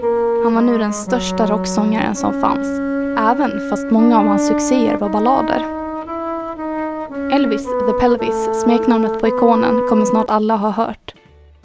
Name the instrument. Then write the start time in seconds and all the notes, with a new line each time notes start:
bassoon
0.00 A#3
0.53 G#3
1.05 F#3
2.11 C#4
3.95 D4
5.01 D#4
6.06 E4
6.56 D#4
7.09 C#4
7.64 B3
8.17 A3
9.22 B3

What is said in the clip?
Han var nu den största rocksångaren som fanns, även fast många av hans succéer var ballader. Elvis the Pelvis, smeknamnet på ikonen, kommer snart alla ha hört.